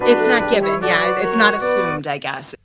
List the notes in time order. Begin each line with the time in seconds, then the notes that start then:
0.00 B3 D4 F#4 B4
0.18 A3
0.39 G3 G4
0.61 E4 C#5
0.81 F#3 F#4 A4 D5
0.99 B4
1.20 A#4 C#5
1.59 B3 B4 D5